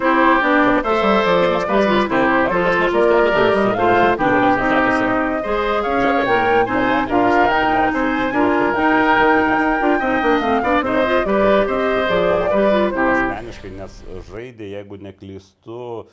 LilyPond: <<
  \new Staff \with { instrumentName = "flute" } { \time 4/4 \tempo 4 = 144 c''4 d''4 e''4 d''4~ | d''4 c''2 d''4~ | d''8 dis''8 f''4 g''4 dis''4~ | dis''2 f''4 g''4 |
gis''4 f''4 g''4 gis''4~ | gis''4 g''2.~ | g''4 f''4 dis''4 d''4 | dis''4 d''2 c''4 | }
  \new Staff \with { instrumentName = "oboe" } { \time 4/4 g'2 c''2 | b'4 g'4 a'4 ais'4~ | ais'4 c''4 g'2~ | g'4 c''4 cis''2 |
c''4 ais'2 c''4 | ais'1 | dis''4. d''8 c''4 b'4 | c''2 b'4 g'4 | }
  \new Staff \with { instrumentName = "clarinet" } { \time 4/4 e'4 d'4 a'2 | g'8 f'8 e'4 f'2 | g'4 f'4 d'4 dis'4~ | dis'4 gis'2 ais'4 |
dis'4 f'4 dis'2 | f'4 dis'2~ dis'8 f'8 | dis'8 d'8 c'8 d'8 dis'8 f'8 g'4~ | g'4 gis'4 g'8 f'8 e'4 | }
  \new Staff \with { instrumentName = "bassoon" } { \time 4/4 c'4 b4 a8 g8 f4 | g4 c4 f4 ais4 | a8 g8 a4 b4 c'4~ | c'4 gis4 cis'4 ais4 |
c'4 d'4 dis'4 c'4 | d'4 dis'4 dis4 dis'8 d'8 | c'8 ais8 a8 b8 c'4 g4 | c'4 f4 g4 c4 | }
>>